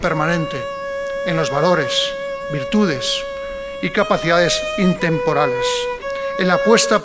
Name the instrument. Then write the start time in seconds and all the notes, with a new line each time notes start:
violin
0.02 C#5
3.97 D#5
4.99 B4
6.00 C#5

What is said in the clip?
permanente, en los valores, virtudes y capacidades intemporales, en la apuesta